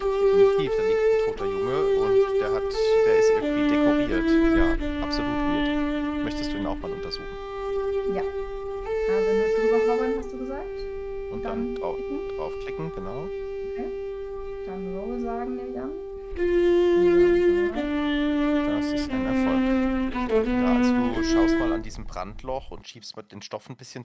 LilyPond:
\new Staff \with { instrumentName = "viola" } { \time 4/4 \tempo 4 = 88 g'4 a'4 g'2 | a'4 d'4 e'4 d'4~ | d'2 g'2~ | g'4 a'2 g'4~ |
g'1~ | g'1 | f'2 d'2 | c'4. b16 a16 b4 e'4 | }